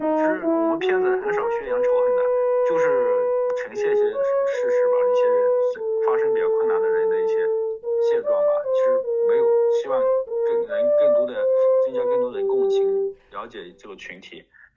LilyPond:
\new Staff \with { instrumentName = "horn" } { \time 4/4 \tempo 4 = 146 dis'4 e'4 fis'4 gis'8 ais'8 | b'1~ | b'4 gis'4 cis''4 b'4~ | b'2 a'2~ |
a'2. ais'4 | d''4 c''4 ais'2 | c''4 ais'4 d''4. c''8~ | c''4 b'4 g'2 | }